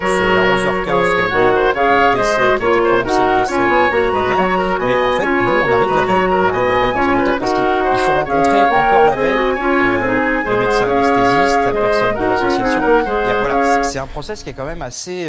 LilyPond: <<
  \new Staff \with { instrumentName = "flute" } { \time 4/4 \tempo 4 = 138 cis''2. fis''4 | f''4 dis''4 cis''4 fis''4 | gis''4 ais''2 gis''4~ | gis''4 ais''2 gis''4~ |
gis''4 fis''2 f''4 | g''4 gis''2.~ | gis''8 fis''8 f''2 dis''4 | fis''2. f''4 | }
  \new Staff \with { instrumentName = "oboe" } { \time 4/4 ais'2 cis''4. c''8 | cis''4 c''4 cis''8 c''8 ais'4 | cis''4. b'8 cis''8 ais'8 dis''4 | cis''4. b'8 cis''8 ais'8 dis''4 |
cis''8 b'8 ais'4 c''4 cis''4~ | cis''4 dis''4 cis''4 gis'4 | c''4 cis''2 c''4 | ais'4 gis'8 ais'8 c''4 cis''4 | }
  \new Staff \with { instrumentName = "clarinet" } { \time 4/4 fis'2 gis'4 fis'4 | gis'4. fis'8 f'4 fis'4 | f'4 fis'2. | f'4 fis'2. |
f'4 fis'2 gis'4 | ais'4 gis'8 fis'8 f'4 dis'4 | gis'1 | fis'8 f'8 dis'4 gis'2 | }
  \new Staff \with { instrumentName = "bassoon" } { \time 4/4 fis2 f4 dis4 | cis4 gis4 ais4 dis'4 | cis'8 b8 ais8 gis8 fis4 b4 | cis'8 b8 ais8 gis8 fis4 b4 |
cis'4 dis'2 cis'4 | ais4 c'4 cis'4 c'4 | gis4 cis'2 gis4 | dis'8 cis'8 c'8 ais8 gis4 cis'4 | }
>>